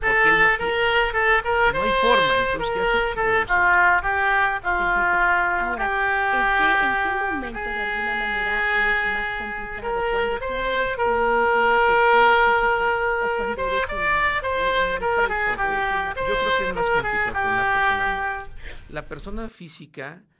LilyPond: \new Staff \with { instrumentName = "oboe" } { \time 4/4 \tempo 4 = 104 a'4 ais'4 a'8 ais'8 c''4~ | c''8 ais'4 a'8 f'4 g'4 | f'2 g'2~ | g'4 gis'2.~ |
gis'4 ais'4 c''4 ais'4~ | ais'2.~ ais'8 c''8 | d''4 c''4 ais'8 gis'8 g'4 | c''4 ais'8 gis'8 g'2 | }